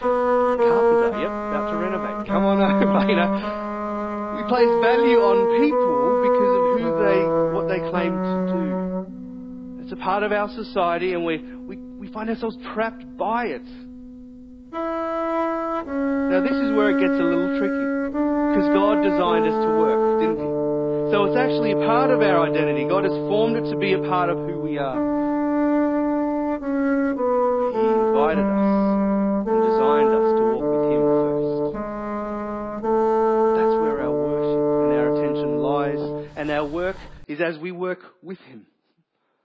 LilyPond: \new Staff \with { instrumentName = "bassoon" } { \time 4/4 \tempo 4 = 53 b8 ais8 gis4 g4 gis4 | ais4 b4 e4 fis4 | b1~ | b4 e'4 cis'2 |
d'4 a4 d2~ | d2 d'4. cis'8 | b8 a8 g4 a4 d4 | gis4 a4 d2 | }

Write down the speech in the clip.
You're a carpenter. Yep, about to renovate. Come on over. You know, we place value on people because of who they, what they claim to do. It's a part of our society and we, we, we find ourselves trapped by it. Now this is where it gets a little tricky. Because God designed us to work, didn't He? So it's actually a part of our identity. God has formed it to be a part of who we are. He invited us and designed us to walk with Him first. That's where our worship and our attention lies, and our work is as we work with Him.